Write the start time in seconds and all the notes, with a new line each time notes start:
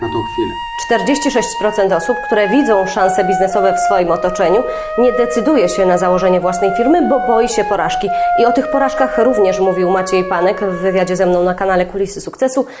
0.00 A#5
1.88 G#5
2.94 F#5
3.48 F5
4.04 D#5
6.40 F5
6.95 F#5
7.50 G#5
7.77 F#5
8.05 F5
8.57 D#5
9.63 C#5